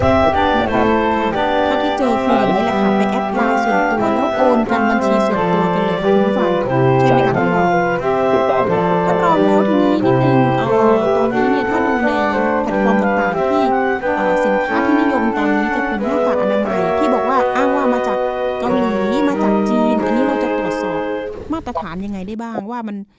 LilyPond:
<<
  \new Staff \with { instrumentName = "clarinet" } { \time 4/4 \tempo 4 = 90 e''8 d''8 c''4 d''4 e''4~ | e''4 f''4 e''4 f''8 e''8 | d''2 c''4 f''4 | e''4 d''2 c''4 |
e''4 fis''2 g''8 f''8 | e''8 fis''8 g''2 fis''4 | e''8 d''8 e''4 dis''2 | cis''4 dis''4 c''2 | }
  \new Staff \with { instrumentName = "flute" } { \time 4/4 g'4 a'4 g'2~ | g'2. c''4~ | c''4 b'4 g'4 a'8 b'8 | c''2 b'4 g'4 |
c''8 b'8 a'4 d''8 c''8 b'4 | g'4 b'4 a'2 | b'4 cis''4 b'2 | ais'2 gis'2 | }
  \new Staff \with { instrumentName = "saxophone" } { \time 4/4 c'8 d'8 e'4 d'4 c'4 | b4 c'8 d'8 e'8 d'8 c'4 | a'4 g'8 f'8 e'4 f'4 | g'4 a'4 g'8 f'8 e'4 |
a'8 g'8 fis'8 e'8 d'2 | c'4 d'4 e'4 d'8 cis'8 | b4 fis'2.~ | fis'4 dis'2. | }
  \new Staff \with { instrumentName = "double bass" } { \time 4/4 c'8 b8 a4 b4 c'4 | g4 a8 b8 c'8 b8 a8 g8 | f4 g4 c4 f4 | c'4 f4 g4 c4 |
a4 d'8 c'8 b8 a8 g4 | c'4 b4 cis'4 d'4 | gis4 ais4 b2 | fis4 g4 gis2 | }
>>